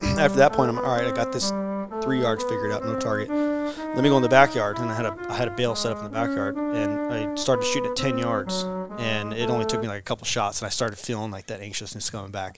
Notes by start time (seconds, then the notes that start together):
0.01 G3
0.48 A3
0.72 B3
0.94 C4
1.40 G3
1.89 A3
2.35 B3
2.79 C4
3.27 D4
3.76 D#4
4.72 E4
5.16 F4
5.66 G#3
6.10 C#4
6.53 D4
7.50 B3
7.96 C4
8.45 F#3
8.88 G#3
9.39 A3